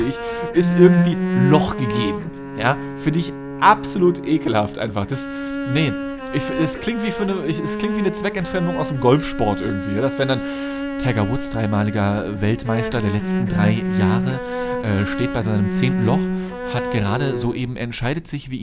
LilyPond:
\new Staff \with { instrumentName = "cello" } { \time 4/4 \tempo 4 = 109 ais4 f4 fis4 gis4 | cis1~ | cis4~ cis16 cis'2 c'8.~ | c'16 ais4 gis2 c'8.~ |
c'16 cis'2.~ cis'8.~ | cis'2. a8 gis8 | fis8 f8 fis4 b4 cis'4 | fis2 b4 b,4 | }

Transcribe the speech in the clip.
ich, ist irgendwie Loch gegeben, ja. Finde ich absolut ekelhaft einfach. Das, nee, ich, es klingt wie für eine, es klingt wie eine Zweckentfremdung aus dem Golfsport irgendwie. Ja? Das wenn dann Tiger Woods, dreimaliger Weltmeister der letzten drei Jahre, äh, steht bei seinem zehnten Loch, hat gerade soeben entscheidet sich, wie